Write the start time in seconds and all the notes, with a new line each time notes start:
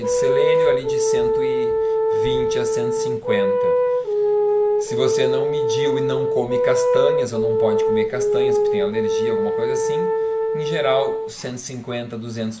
0.00 B4
0.83 A4
3.24 B4
4.04 G#4
4.86 A4
6.47 B4
7.32 A4
8.11 G#4
8.92 A4